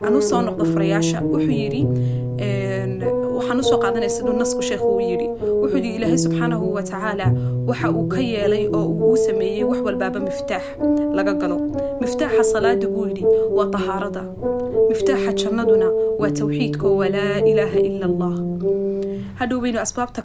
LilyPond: \new Staff \with { instrumentName = "tuba" } { \time 4/4 \tempo 4 = 100 gis8 fis8 e4 dis8 cis8 b,4~ | b,4 b4 ais4 b4 | ais4 gis8 fis8 e4 fis4 | b,4 e8 fis8 gis8 e8 a4 |
b4 cis'4 d'4. cis'8 | b8 a8 g4 a8 g8 fis4 | b8 a8 g4 a4 d4 | g4 a8 g8 f4 g4 | }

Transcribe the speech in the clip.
anu soo noqdo furayaasha wuxuu yidhi waxaan u soo qaadanaya siduu nasku sheekhu u yidhi. Wuxuu yidhi ilaahay subxaanahu watacaala waxa uu ka yeelay oo uu u sameeyey wax walbaaba miftaax laga galo. Miftaaxa salaada buu yidhi waa tahaarada miftaaxa jannaduna waa tawxiidko walaa ilaaha ila allah hadhow baynu asbaabta